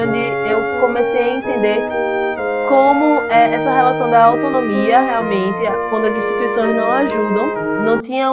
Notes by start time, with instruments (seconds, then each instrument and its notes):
0.00 tuba C#3, trombone C#4, horn G#4, trumpet F5
0.48 tuba C#4
0.71 tuba B3
0.94 tuba A#3, horn A#4, trumpet G5
1.42 tuba B3, trombone D#4, horn G#4, trumpet G#5
1.89 tuba A#3, horn G4, trumpet G5
2.36 tuba G#3, horn C5, trumpet F5
2.83 tuba A#3, trombone D4, horn A#4
3.27 tuba D#3, trombone D#4, trumpet G5
4.23 tuba D#4, trombone G4, trumpet D#5
4.71 tuba C4, horn C5
5.17 tuba F3, trombone F4, horn A#4
5.42 horn A4
5.67 tuba A#3, horn A#4, trumpet D5
6.16 tuba G#3
6.61 tuba G3, trombone D#4, trumpet D#5
7.09 tuba G#3, trumpet C5
7.32 horn G#4
7.55 tuba D#3, trumpet A#4
7.79 horn G4
7.92 trombone C#4